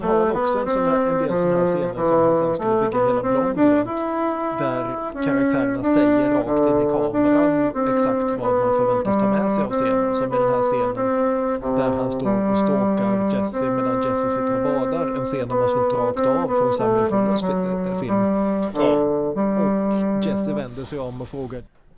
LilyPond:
\new Staff \with { instrumentName = "bassoon" } { \time 4/4 \tempo 4 = 93 a8 b8 c'4 f4 e4 | a8 b8 c'8 d'8 e'2 | cis'4 d'4 d4 d'4 | c'4 b4 g4 c'4 |
b4 c'4 c4 g4~ | g4 c'2. | b4 c'8 b8 a8 g8 fis4 | g4 d4 g2 | }